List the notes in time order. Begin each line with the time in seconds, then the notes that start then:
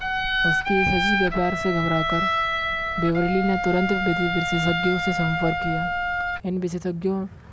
0.00 F#5
0.64 G5
1.30 E5
3.13 F5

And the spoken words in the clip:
उसके इस अजीब व्यापार से घबराकर बेवरली ने तुरंत विशेषज्ञों से संपर्क किया। इन विशेषज्ञों